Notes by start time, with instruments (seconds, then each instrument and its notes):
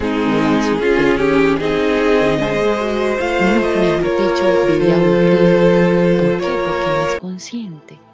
0.00 cello G#3, viola C4, violin D#4 G#4
0.78 cello C#4, viola C#4, violin F4
1.17 violin G4
1.58 cello C4, viola D#4, violin G#4 D#5
2.38 cello G#3, viola G#4, violin C5
2.81 viola F#4
3.19 cello A3, viola F4, violin F5
3.62 violin D#5
4.00 cello A#3, violin A#4 C#5
4.79 cello F3, violin A4 C5
6.39 cello A#3, violin A#4 C#5